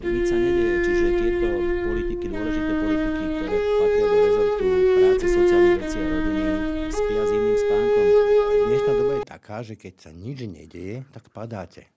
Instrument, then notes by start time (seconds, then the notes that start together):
viola
0.03 F4
2.32 D#4
3.47 G#4
4.59 F#4
5.21 F4
5.80 D#4
6.93 G#4